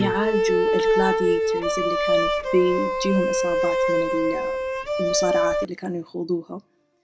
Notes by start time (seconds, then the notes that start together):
0.00 A4
1.62 D5
2.43 C5
4.85 D5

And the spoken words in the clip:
يعالجوا ال gladiators اللي كانوا بيجيهم إصابات من المصارعات اللي كانوا يخوضوها.